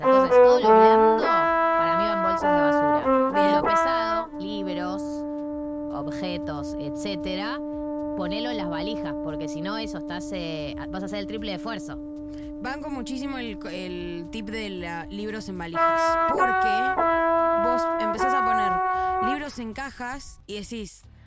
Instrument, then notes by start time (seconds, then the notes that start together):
trombone
0.02 C4
0.29 B3
0.62 A3
1.23 E4
2.41 D4
3.02 C4
3.33 D4
3.65 E4
4.25 D4
15.74 E4
16.38 F#4
16.98 E4
18.18 F#4